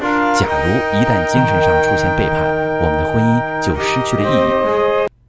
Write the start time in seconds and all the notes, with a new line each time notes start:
0.00 D4 F4 A#4 F5
0.46 D#4 G5
1.35 D#3
3.74 D#4 G4 D#5
4.22 C4 C5
4.63 G#3 G#4